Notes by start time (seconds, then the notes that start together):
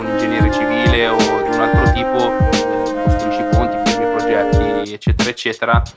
0.00 C4 D#4 C5 G#5
0.48 D4 F4
0.97 D#4 G4 A#4 G5
1.46 D4 F4
1.93 C4 D#4 C5
2.44 A#3
2.90 G#3 F5
3.85 A#3 D4 A#4
4.39 G#4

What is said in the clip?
un ingegnere civile o di un altro tipo, dove costruisci ponti, firmi progetti, eccetera, eccetera.